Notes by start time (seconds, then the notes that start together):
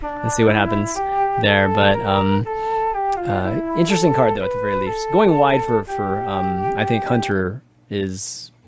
0.01 D4
0.48 E4
0.95 G4
1.45 A4
1.93 A#4
2.45 A4
2.93 G4
3.16 F4
3.43 E4
3.88 A4
4.41 B4
4.86 A4
5.87 G4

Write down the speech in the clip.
and see what happens there. But um, uh, interesting card though at the very least. Going wide for for um, I think Hunter is